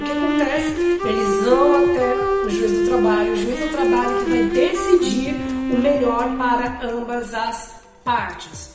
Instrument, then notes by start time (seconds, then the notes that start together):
viola
0.00 D4
0.49 D#4
0.76 F4
0.99 G4
1.49 F4
2.00 G4
2.49 F4
3.52 D#4
3.77 F4
4.01 G4
4.25 E4
4.50 F4
4.74 G4
5.00 C4